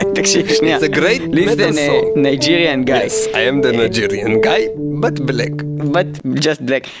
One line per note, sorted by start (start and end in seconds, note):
0.00 0.47 G3
0.47 0.71 A3
0.71 0.94 G3
0.94 1.18 F3
1.18 1.39 E3
1.39 1.87 D3
1.88 2.35 A3
2.38 2.60 D4
2.60 2.84 C#4
2.87 3.09 B3
3.09 3.33 A3
3.33 3.55 G3
3.55 3.79 A3
3.82 4.02 F#3
4.02 4.26 G3
4.28 4.74 A3
4.74 6.17 D3